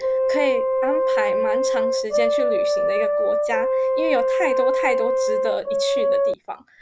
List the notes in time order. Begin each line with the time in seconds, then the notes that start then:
0.00 C5
2.10 D5
3.51 C5
5.64 C#5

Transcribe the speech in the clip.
可以安排蛮长时间去旅行的一个国家，因为有太多太多值得一去的地方。